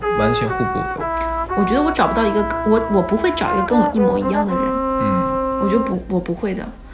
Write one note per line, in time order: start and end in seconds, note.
0.02 0.48 G#4
0.48 0.98 F#4
0.99 1.48 E4
1.48 1.97 F#4
1.97 3.45 E4
3.45 3.70 F4
3.70 3.95 D4
3.96 4.20 B3
4.21 4.33 C4
4.33 4.45 D4
4.48 5.95 C4